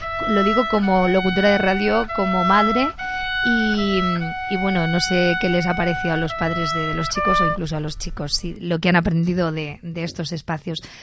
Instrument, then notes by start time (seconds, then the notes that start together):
oboe
0.00 E5
0.81 F#5
2.08 E5
2.98 F#5
3.77 E5
4.20 F#5
6.28 E5
7.15 D5